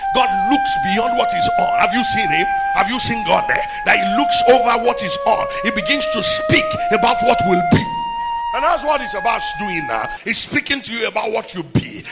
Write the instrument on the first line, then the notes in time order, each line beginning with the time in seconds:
flute
0.00 G5
0.95 F5
1.91 G5
2.91 G#5
3.88 F5
4.84 C#5
5.79 D#5
6.77 F5
7.72 A#5
8.71 G#5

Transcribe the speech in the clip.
God looks beyond what is on. Have you seen him? Have you seen God there? That he looks over what is on. He begins to speak about what will be. And that's what he's about doing now. He's speaking to you about what you be.